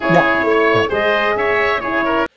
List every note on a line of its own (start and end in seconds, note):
0.00 0.43 C#4
0.00 0.88 E4
0.00 0.45 G#4
0.00 0.92 C#5
0.43 0.88 A3
0.43 0.89 C#5
0.88 1.35 G#3
0.88 1.79 G#4
0.88 1.34 C5
0.88 1.37 D#5
1.35 2.26 C#4
1.35 1.81 C#5
1.35 1.80 E5
1.80 2.26 E4
1.80 2.04 G#4
1.80 2.25 C#5
2.05 2.26 A#4